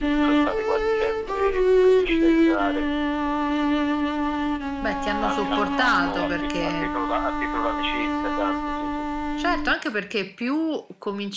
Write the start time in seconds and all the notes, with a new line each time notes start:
0.01 D4
0.49 A4
1.28 G4
1.53 F#4
2.08 E4
2.58 D4
4.60 C#4
6.14 D4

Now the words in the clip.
sono stati quasi sempre felici di aiutare. Beh, ti hanno tanti supportato hanno perché... A titolo, a titolo d'amicizia, tanti, sì, sì. Certo, anche perché più